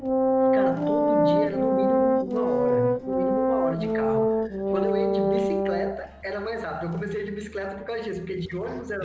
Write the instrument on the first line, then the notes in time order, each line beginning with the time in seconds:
horn
0.00 C4
0.75 D4
1.50 C4
2.25 B3
3.01 C4
3.77 A3
4.49 G3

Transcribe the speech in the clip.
E, cara, todo dia era no mínimo uma hora. No mínimo uma hora de carro. Quando eu ia de bicicleta, era mais rápido. Eu comecei de bicicleta por causa disso, porque de ônibus era.